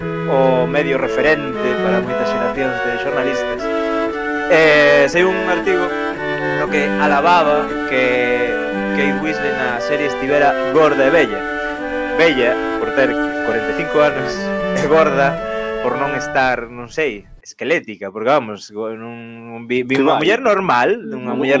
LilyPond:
<<
  \new Staff \with { instrumentName = "clarinet" } { \time 4/4 \tempo 4 = 117 b'2 cis''4 dis''4 | e''4 fis''4 d''4 e''4 | fis''4 gis''4 a''4 fis''8 g''8 | a''4 g''2 fis''4~ |
fis''4 g''4 fis''4 d''4 | e''4 g''4 fis''4 g''4~ | g''4 fis''2. | d''4 e''2 fis''4 | }
  \new Staff \with { instrumentName = "clarinet" } { \time 4/4 gis'2 a'2 | b'4 cis''4 b'4 a'4~ | a'4 b'4 cis''4 a'4 | d''8 c''8 b'4 a'2 |
b'2 c''4 d''4 | c''4 a'2 b'4 | a'2 d''2~ | d''2 cis''4 d''4 | }
  \new Staff \with { instrumentName = "cello" } { \time 4/4 e'2. fis'4 | b4 fis'2 e'4 | d'2 e'4 d'8 e'8 | fis'4 d'4 cis'4 d'4~ |
d'2 a'4 g'4~ | g'8 fis'8 e'4 d'2 | e'4 d'4 a'4 b'8 fis'8 | a'4 b'4 a'2 | }
  \new Staff \with { instrumentName = "cello" } { \time 4/4 e2 a4 gis8 fis8 | gis4 ais4 b4 cis'4 | d'4 b4 a4 d'4 | d4 g4 a4 d'8 cis'8 |
b8 a8 g4 a4 b4 | c'4 cis'4 d'4 b4 | cis'4 d'4. cis'8 b8 a8 | g8 fis8 g8 e8 a4 d4 | }
>>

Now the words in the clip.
o medio referente para moitas xeracións de xornalistas. Eh, sei un artigo no que alababa que Kate Weasley na serie estivera gorda e bella. Bella por ter 45 anos e gorda por non estar, non sei, esquelética, porque vamos, un, un, unha muller normal, unha muller